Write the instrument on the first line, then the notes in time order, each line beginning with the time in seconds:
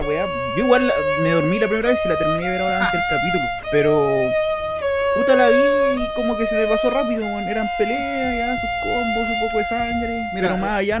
violin
0.01 C#5
1.83 D#5
2.41 F5
3.63 D#5
4.81 C#5
5.96 D#5
7.21 F5